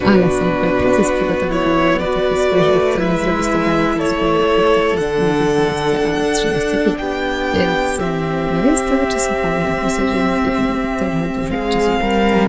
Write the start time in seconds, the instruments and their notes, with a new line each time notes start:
0.00 cello B2, viola D4, violin F#4 B4
1.00 cello B3
1.49 viola E4, violin C#5
1.99 viola F#4, violin B4 D5
2.50 cello A3
2.97 cello G#3, viola E4, violin E5
3.96 cello A3, violin A4 C#5
4.96 cello D3, viola D4, violin F#5
5.99 cello D4
6.97 cello B3, violin G4 G5
7.99 viola C4, cello C4, violin E5
11.50 cello G#3, violin G#4 F5
12.00 cello G3, violin A#4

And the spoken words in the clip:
ale sam w ogóle proces przygotowywania lutefisku, jeżeli chcemy zrobić to danie tak zupełnie od podstaw, to jest między 12 a 13 dni. Więc e, no jest to czasochłonne. Myślę, że trochę dłużej czasu, trochę